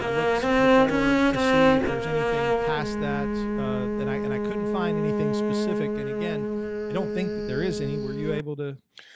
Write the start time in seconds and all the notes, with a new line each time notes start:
0.00 A#3
0.42 C4
0.89 C#4
1.34 C4
1.86 A#3
2.77 G#3